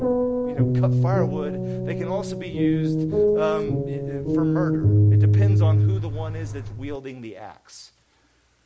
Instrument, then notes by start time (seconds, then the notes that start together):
tuba
0.00 B3
0.58 B2
1.13 F#3
2.53 D#3
3.11 G#3
3.69 C#3
4.24 D#3
4.82 G#2